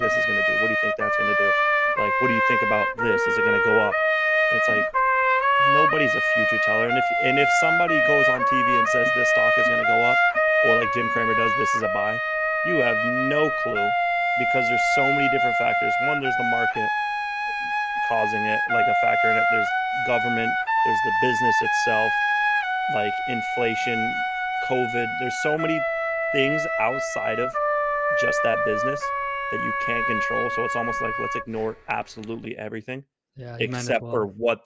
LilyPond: \new Staff \with { instrumentName = "trumpet" } { \time 4/4 \tempo 4 = 61 dis''4 d''4 c''4 ais'4 | dis''4 c''8 cis''8 dis''4 f''4 | dis''8 cis''8 dis''4 f''8 dis''8 cis''4 | dis''2 f''2~ |
f''8 fis''8 gis''2 f''4 | fis''4 a''4 gis''4 fis''4~ | fis''2 e''2 | d''4. cis''2~ cis''8 | }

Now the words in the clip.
this is going to do? What do you think that's going to do? Like, what do you think about this? Is it going to go up?" And it's like nobody's a future teller. And if and if somebody goes on TV and says this stock is going to go up, or like Jim Cramer does, this is a buy, you have no clue because there's so many different factors. One, there's the market causing it, like a factor in it. There's government, there's the business itself, like inflation, COVID. There's so many things outside of just that business that you can't control. So it's almost like let's ignore absolutely everything yeah, you might as except for what